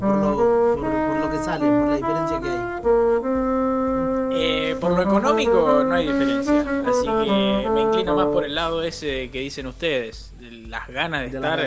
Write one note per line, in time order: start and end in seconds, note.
0.00 0.36 G3
0.36 0.76 A#3
0.81 1.58 D#4
1.58 1.99 D4
2.01 2.41 E4
2.41 2.81 F4
2.83 3.21 A#3
3.21 4.82 C4
4.82 5.02 F3
5.03 5.23 G3
5.23 5.43 A3
5.43 5.63 A#3
5.63 6.03 C4
6.03 6.44 C#4
6.45 6.64 D4
6.64 6.83 C#4
6.83 7.03 B3
7.05 7.26 A3
7.26 7.63 G3
7.63 8.03 A3
8.05 8.45 D3